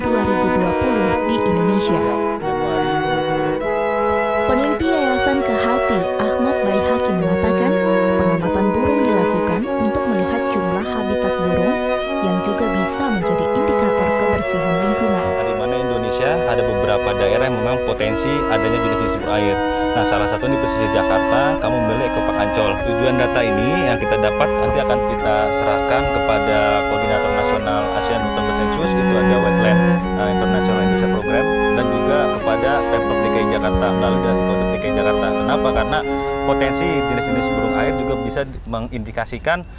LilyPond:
<<
  \new Staff \with { instrumentName = "violin" } { \time 4/4 \tempo 4 = 50 b'2 fis''4 e''4 | fis''8 e''8 dis''4 cis''4 b'4 | cis''4 dis''4. e''16 fis''16 e''4~ | e''4 dis''2 e''4 |
fis''4 a''4 gis''2~ | gis''4 f''2 fis''4 | gis''4 fis''4 gis''8 dis''8 cis''4 | dis''2 f''2 | }
  \new Staff \with { instrumentName = "horn" } { \time 4/4 fis'4 gis'4 ais'8 b'4. | cis''4. b'8 ais'4 gis'4 | fis'2. b'4 | cis''4 b'2 ais'4 |
b'4 cis''4 dis''4 cis''4 | c''4 cis''2. | b'4 ais'4 gis'8 fis'8 f'4 | ais'4 gis'2. | }
  \new Staff \with { instrumentName = "saxophone" } { \time 4/4 dis'4. e'8 fis'4 gis'4 | fis'2~ fis'8 e'8 dis'4 | cis'4 b4 cis'4 gis'4 | fis'2. e'4 |
dis'4 e'4 dis'4 f'8 fis'8 | gis'2. cis'4~ | cis'2 c'4 cis'4~ | cis'4 c'4 cis'4 c'4 | }
  \new Staff \with { instrumentName = "cello" } { \time 4/4 b8 ais8 gis4 dis4 gis4 | ais4 b4 fis4 gis4 | ais4 b4 ais4 gis4 | ais4 b2 cis'4 |
dis'4 cis'4 c'4 cis'4 | gis4 cis'4. b8 ais8 gis8 | fis8 f8 fis4 gis4 ais8 gis8 | fis4 gis4 cis2 | }
>>